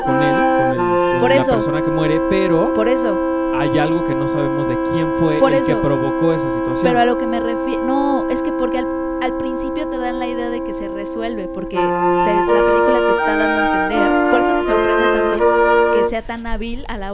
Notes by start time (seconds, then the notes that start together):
0.00 C4 E4 C5 G5
0.73 F3 F4 A5
1.47 C4 E4 G5
11.72 F3 F4 A5
12.46 A#3 A#4 D5
13.17 D#4 G5
13.89 D4 F4 F5
14.63 A3 C5 D#5
15.37 A#3 A#4 D5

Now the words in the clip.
con él, con el, con Por la eso. persona que muere, pero Por eso. hay algo que no sabemos de quién fue Por el que provocó esa situación. Pero a lo que me refiero, no, es que porque al, al principio te dan la idea de que se resuelve, porque te- la película te está dando a entender, por eso te sorprende tanto que sea tan hábil a la